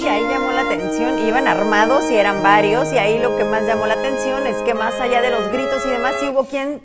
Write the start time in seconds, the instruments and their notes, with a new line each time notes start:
0.00 tuba D4, trombone F4, horn A#4, violin F5
0.77 trombone D#4, tuba D#4, violin G5
2.34 tuba D#3
3.13 tuba G#3, horn C5, violin G#5
4.73 trombone G#4, violin D#5
5.52 tuba C#4, horn C#5, violin E5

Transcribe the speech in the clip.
Y ahí llamó la atención, iban armados y eran varios, y ahí lo que más llamó la atención es que más allá de los gritos y demás, sí hubo quien